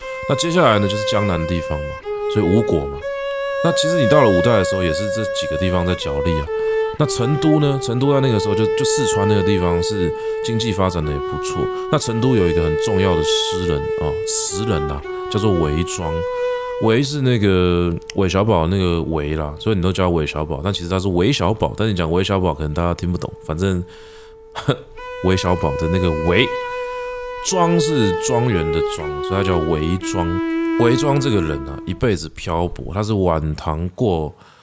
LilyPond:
\new Staff \with { instrumentName = "violin" } { \time 4/4 \tempo 4 = 60 c''2 gis'4 cis''4~ | cis''2 b'8 a'8 g'4 | a'2. fis'4 | a'2~ a'8 g'8 fis'4 |
b'4 a'2.~ | a'1~ | a'4 b'2~ b'8 a'8~ | a'8 gis'8 fis'4 e'2 | }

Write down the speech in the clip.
那接下来呢，就是江南地方嘛，所以吴国嘛。那其实你到了五代的时候，也是这几个地方在角力啊。那成都呢？成都在那个时候就就四川那个地方是经济发展的也不错。那成都有一个很重要的诗人哦，词人呐，叫做韦庄。韦是那个韦小宝那个韦啦，所以你都叫韦小宝，但其实他是韦小宝。但你讲韦小宝，可能大家听不懂。反正韦小宝的那个韦庄是庄园的庄，所以他叫韦庄。韦庄这个人啊，一辈子漂泊，他是晚唐过